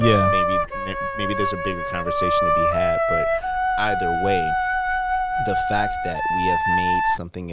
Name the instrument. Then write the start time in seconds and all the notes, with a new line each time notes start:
flute
0.00 D5
0.70 C#5
2.05 D5
2.72 E5
3.40 F#5
6.13 A5